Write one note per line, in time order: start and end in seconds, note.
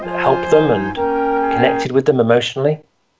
0.00 0.95 F3
0.00 0.46 F4
0.00 0.93 C5
0.00 0.94 G#5
0.49 0.94 D#4
0.94 1.85 A#3
0.94 1.85 C#4
0.94 1.41 A#4
0.94 1.85 G5
1.41 1.85 G#4